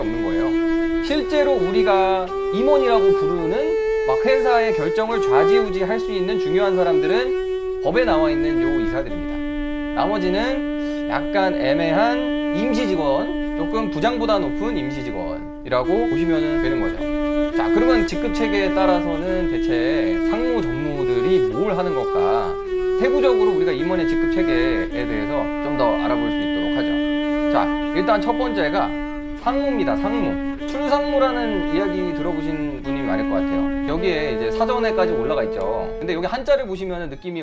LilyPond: \new Staff \with { instrumentName = "viola" } { \time 4/4 \tempo 4 = 53 e'4 fis'4 g'4 a'4~ | a'8 g'8 fis'2 e'4 | d'1~ | d'2 e'4 d'8 e'8 |
d'4 e'4. fis'8 g'4 | fis'4 e'4 d'2~ | d'2 cis'4 d'4~ | d'4 cis'4 a2 | }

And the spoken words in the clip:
없는 거예요. 실제로 우리가 임원이라고 부르는 막 회사의 결정을 좌지우지 할수 있는 중요한 사람들은 법에 나와 있는 요 이사들입니다. 나머지는 약간 애매한 임시직원, 조금 부장보다 높은 임시직원이라고 보시면 되는 거죠. 자, 그러면 직급 체계에 따라서는 대체 상무 전무들이 뭘 하는 것까? 세부적으로 우리가 임원의 직급 체계에 대해서 좀더 알아볼 수 있도록 하죠. 자, 일단 첫 번째가 상무입니다. 상무. 출상무라는 이야기 들어보신 분이 많을 것 같아요. 여기에 이제 사전에까지 올라가 있죠. 근데 여기 한자를 보시면 느낌이